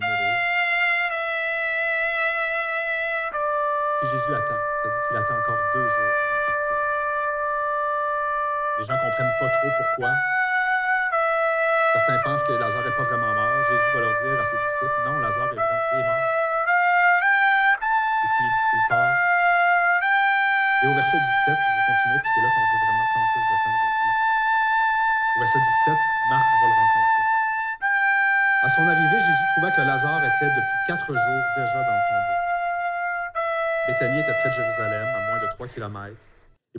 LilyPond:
\new Staff \with { instrumentName = "trumpet" } { \time 4/4 \tempo 4 = 54 f''4 e''2 d''4~ | d''1 | e''4 fis''4 e''4 d''4~ | d''2 e''4 f''8 g''8 |
a''4 f''4 g''2 | a''1~ | a''4 g''2. | f''2 e''2 | }